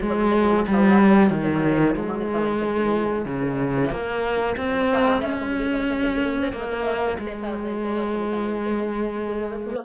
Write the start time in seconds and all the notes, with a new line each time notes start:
0.01 G#3
0.67 G3
1.30 D#3
1.95 G#3
3.25 C#3
3.90 A#3
4.56 C4
5.21 C#4
6.52 A#3
7.18 G#3